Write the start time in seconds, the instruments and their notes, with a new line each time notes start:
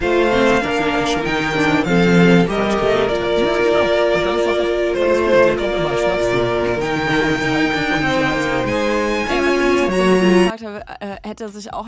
0.00 cello A3, viola F4, violin C5 F5
0.31 viola C4
0.61 cello A#3, viola D4, violin A#4
1.24 cello D#3, viola D#4, violin G5
1.55 viola D4
1.84 cello F3, viola C4, violin A4 F5
2.46 cello G3, viola G4, violin A#4 D#5
2.79 cello A3
3.07 cello A#3, viola F4, violin D5
4.93 cello A3, violin C5
5.57 cello A#3, violin A#4 D5
6.19 cello A#2
6.80 cello D#3, viola D#4, violin G5
7.41 cello D#4
7.73 cello D4
8.02 cello C4, violin C5
8.32 cello A#3
8.64 cello G#3, violin G#5
9.26 cello C#4, viola F4, violin C#5
9.87 cello F#3, viola F#4, violin A#5
10.19 viola F4